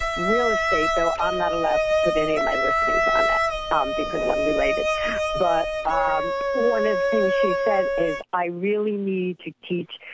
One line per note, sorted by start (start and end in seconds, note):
0.00 1.18 E5
1.19 2.36 D#5
2.36 3.50 E5
3.50 5.85 D#5
5.89 8.22 C#5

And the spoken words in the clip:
real estate, though I'm not allowed to put any of my listings on it um, because I'm related. But um, one of the things she said is, I really need to teach